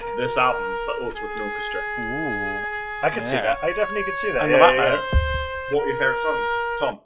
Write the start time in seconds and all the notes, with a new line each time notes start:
0.00 A#4
1.14 G#4
3.46 C#5
4.60 C5
5.77 A#4